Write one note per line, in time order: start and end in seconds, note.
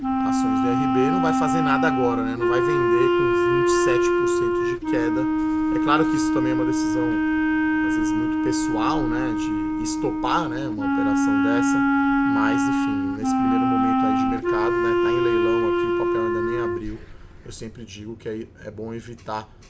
0.00 2.37 C4
2.37 4.77 F4
4.81 10.77 D#4
10.77 13.17 C#4
13.20 14.40 C4
14.42 16.82 F4